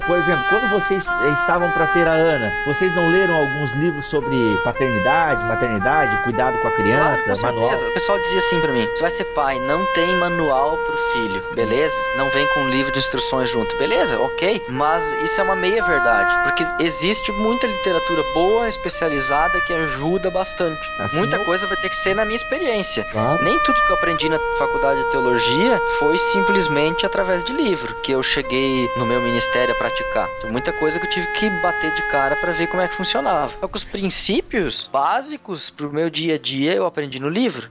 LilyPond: \new Staff \with { instrumentName = "oboe" } { \time 4/4 \tempo 4 = 57 g'4 f'8 g'8 gis'2 | ais'8 c''8 f'8 g'8 a'4 ais'4~ | ais'4 c''4 ais'4 c''4~ | c''8 ais'4. a'4 f'4 |
c''2 d''4 dis''4~ | dis''2 d''4 ais'4~ | ais'2. c''4~ | c''4 gis'2. | }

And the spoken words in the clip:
Por exemplo, quando vocês eh, estavam para ter a Ana, vocês não leram alguns livros sobre paternidade, maternidade, cuidado com a criança, Claro, com manual? certeza. O pessoal dizia assim pra mim: você vai ser pai, não tem manual pro filho, beleza? Não vem com um livro de instruções junto, beleza? Ok. Mas isso é uma meia verdade. Porque existe muita literatura boa, especializada, que ajuda bastante. Assim muita eu- coisa vai ter que ser na minha experiência. Claro. Nem tudo que eu aprendi na faculdade de teologia foi simplesmente através de livro que eu cheguei no meu ministério a praticar. Tem muita coisa que eu tive que bater de cara para ver como é que funcionava. Só que os princípios básicos pro meu dia a dia eu aprendi no livro.